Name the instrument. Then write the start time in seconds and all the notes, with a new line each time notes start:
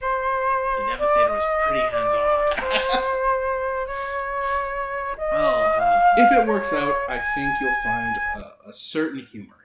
flute
0.01 C5
0.99 D5
1.26 D#5
1.91 D5
2.60 C5
3.87 C#5
5.17 D#5
5.79 F5
6.45 C#5
7.08 G#5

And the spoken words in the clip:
the Devastator was pretty hands-on. Uh, well, uh, If it works out, I think you'll find a, a certain humor